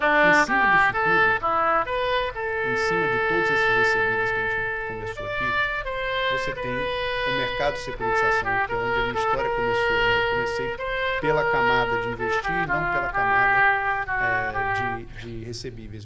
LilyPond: \new Staff \with { instrumentName = "oboe" } { \time 4/4 \tempo 4 = 128 d'4 g'4 a'4 e'4 | b'4 a'2.~ | a'2. d''4~ | d''8 c''4. b'2~ |
b'4 a'4 g'8 ais'4 a'8 | ais'2. c''4 | ais'2 a'8 g'8 f'4 | g'2 fis'4 g'4 | }